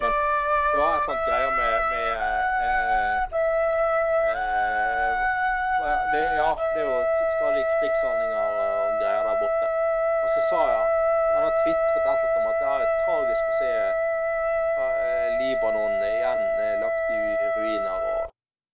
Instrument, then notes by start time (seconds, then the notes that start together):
flute
0.00 D5
1.08 E5
2.18 F#5
3.31 E5
4.34 F#5
6.56 E5